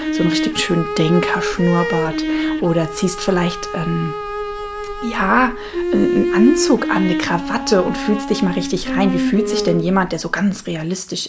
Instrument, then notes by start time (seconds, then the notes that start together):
viola
0.00 D#4
0.53 G#4
1.58 A#4
2.09 D#4
2.64 G#4
5.73 F4
6.78 D#4
7.23 C#4
8.85 C4
9.33 G#3